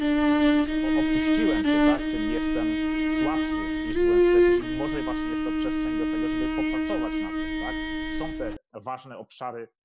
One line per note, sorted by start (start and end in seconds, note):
0.00 0.66 D4
0.67 1.64 D#4
1.64 1.97 D4
1.98 3.94 D#4
3.94 4.60 F4
4.62 8.57 D#4